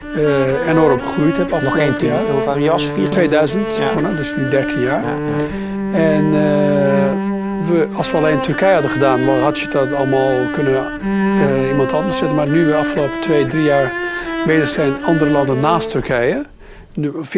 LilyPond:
\new Staff \with { instrumentName = "cello" } { \time 4/4 \tempo 4 = 120 d'8 cis'8 b4 cis'4 d'4 | a4 d2 a4 | d'2 d4 g4~ | g1 |
c'4 d'8 dis'4. d'4~ | d'2 g4 c'4~ | c'4 d'4 e'4 f'4~ | f'8 e'8 d'8 cis'8 d'4 a4 | }